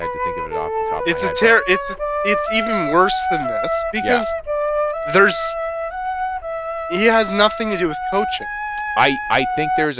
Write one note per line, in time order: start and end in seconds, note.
0.00 0.49 B4
0.50 0.98 A4
0.98 1.47 B4
1.47 1.96 C#5
1.98 2.46 D5
2.46 2.95 E5
2.96 3.43 F#5
3.43 3.92 E5
3.94 4.16 F#5
4.16 4.41 E5
4.46 4.92 D5
4.92 5.90 E5
5.90 6.39 F#5
6.41 7.88 E5
7.88 8.37 F#5
8.37 9.36 G#5
9.36 9.85 F#5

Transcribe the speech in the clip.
had to think of it off the top of it's my a head. but- ter- it's it's even worse than this because there's he has nothing to do with coaching. I I think there's